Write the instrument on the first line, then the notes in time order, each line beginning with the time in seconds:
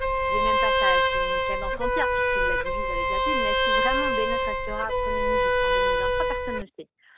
oboe
0.00 C5
1.80 B4
2.64 C5
4.88 B4